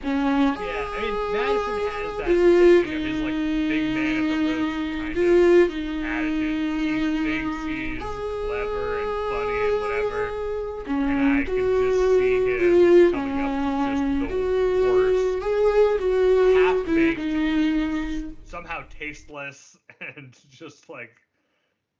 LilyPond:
\new Staff \with { instrumentName = "viola" } { \time 4/4 \tempo 4 = 105 cis'4 gis'2. | f'4 dis'2.~ | dis'4 f'4 dis'2~ | dis'2 gis'2~ |
gis'2. cis'4 | fis'2 f'4 cis'4~ | cis'4 fis'2 gis'4 | fis'4. e'8 dis'2 | }